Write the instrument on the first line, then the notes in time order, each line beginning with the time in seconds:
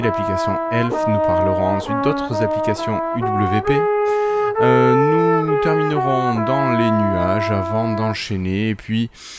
trombone
0.00 E4
0.92 D#4
1.86 C#4
2.31 D#4
2.76 E4
3.21 F#4
3.64 G#4
4.54 A4
5.46 G#4
5.94 F#4
6.36 E4